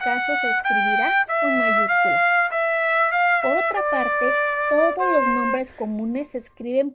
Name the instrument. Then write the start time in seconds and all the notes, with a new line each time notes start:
trumpet
0.00 F#5
0.63 G5
1.28 E5
1.88 F5
2.51 E5
3.11 F5
3.42 E5
3.75 D5
4.99 C5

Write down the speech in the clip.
caso se escribirá con mayúscula. Por otra parte, todos los nombres comunes se escriben